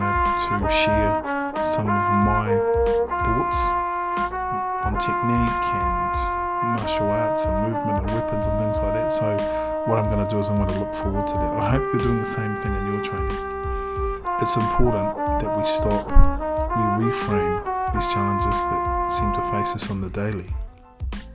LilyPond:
\new Staff \with { instrumentName = "trombone" } { \time 4/4 \tempo 4 = 97 f'4 dis'4 cis'8 dis'8 f'4 | ais4 f'2 fis'4 | f'2. dis'4~ | dis'8 d'8 dis'2.~ |
dis'2 d'4 g'4~ | g'2. f'4 | dis'8 d'8 dis'4 cis'8 dis'8 f'8 g'8 | gis'8 fis'8 f'2. | }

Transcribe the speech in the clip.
able to share some of my thoughts on technique and martial arts and movement and weapons and things like that. So, what I'm going to do is I'm going to look forward to that. I hope you're doing the same thing in your training. It's important that we stop we reframe these challenges that seem to face us on the daily